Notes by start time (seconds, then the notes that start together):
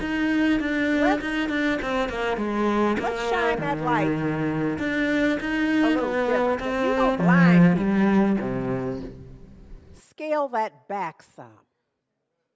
0.00 D#4
0.59 D4
1.21 D#4
1.49 D4
1.81 C4
2.09 A#3
2.37 G#3
2.99 A#3
3.58 D#3
4.78 D4
5.40 D#4
5.98 B3
6.59 C4
7.18 F3
7.76 G3
8.40 C3